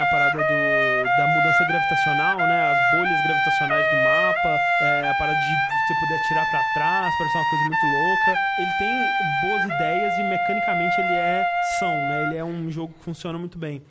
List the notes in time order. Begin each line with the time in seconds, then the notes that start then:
0.00 F5
0.37 D#5
1.04 F5
1.68 G5
2.38 F5
3.04 G5
3.69 D#5
4.35 F5
5.03 G5
5.70 A5
7.02 A#5
7.72 A5
8.33 G5
9.68 F5